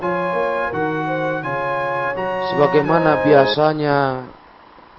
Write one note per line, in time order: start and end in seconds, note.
0.00 0.32 F3
0.00 0.72 F4
0.00 0.67 C#5
0.00 0.72 G#5
0.32 0.68 A#3
0.67 1.43 D#3
0.67 1.43 F#4
0.67 1.03 A#4
0.67 1.43 F#5
1.06 1.42 C5
1.43 2.14 C#3
1.43 2.14 F4
1.43 2.86 C#5
1.43 2.14 G#5
2.14 2.49 F#3
2.14 2.86 F#4
2.14 2.84 A#5
2.49 2.82 F3
2.82 3.18 F#3
2.82 3.54 D#4
2.82 3.54 C5
2.82 3.54 G#5
3.23 3.54 G#3